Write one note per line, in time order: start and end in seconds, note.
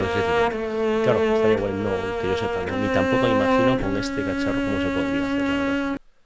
0.00 0.51 A#3
0.51 1.58 A3
1.58 2.67 A#3
2.69 3.78 C4
3.81 5.97 C#4